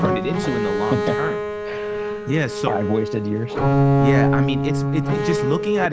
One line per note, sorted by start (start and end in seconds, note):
0.00 0.33 F#3
0.33 3.56 G#3
3.58 5.09 C#3
5.09 5.85 G#3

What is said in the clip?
turn it into in the long term? yeah, so five wasted years. Yeah, I mean, it's it, it, just looking at